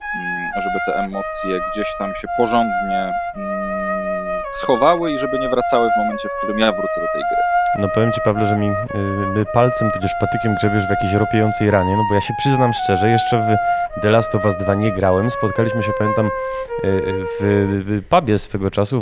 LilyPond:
\new Staff \with { instrumentName = "flute" } { \time 4/4 \tempo 4 = 108 gis''4 f''4 dis''2 | f''2 dis''2 | cis''4 dis''4 f''4 cis''4 | dis''4 f''4 dis''4 f''8 dis''8 |
cis''4 dis''4 f''2~ | f''4 ais''4 gis''4 fis''4 | f''4 dis''2 cis''4 | c''2 ais'2 | }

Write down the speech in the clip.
żeby te emocje gdzieś tam się porządnie mm, schowały i żeby nie wracały w momencie, w którym ja wrócę do tej gry. No powiem Ci Pawle, że mi y, palcem tudzież patykiem grzebiesz w jakiejś ropiejącej ranie, no bo ja się przyznam szczerze, jeszcze w The Last of Us 2 nie grałem. Spotkaliśmy się, pamiętam, y, w pubie swego czasu,